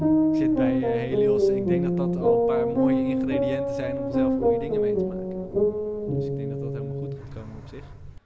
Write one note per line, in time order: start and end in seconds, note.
0.00 0.55 D#4
0.55 0.82 C4
0.82 1.10 A#3
1.11 1.38 G#3
1.38 1.65 G3
1.65 2.20 F3
2.22 2.74 A#3
2.74 3.30 C4
3.30 4.13 C#4
4.13 4.40 C4
4.42 4.69 A#3
4.69 4.94 G#3
4.94 5.49 F#3
5.54 6.08 G#3
6.08 7.18 C#3